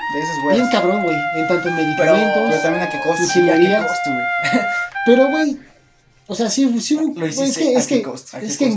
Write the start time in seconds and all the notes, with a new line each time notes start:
0.00 A#5
0.57 F5
1.65 G5
2.72 G#5
3.28 G5
3.81 F5
4.93 G5